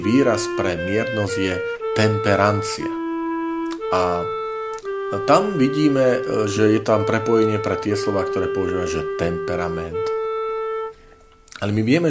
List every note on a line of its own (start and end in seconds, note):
0.00 0.75 F4
0.75 1.26 C5
1.27 1.78 A#4
1.79 2.78 A4
2.78 3.78 E4
3.78 4.80 A4
4.83 6.85 G4
6.85 7.87 A4
7.88 9.90 G4
9.90 10.92 A4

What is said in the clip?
výraz pre miernosť je temperancia. A tam vidíme, že je tam prepojenie pre tie slova, ktoré používame, že temperament. Ale my vieme,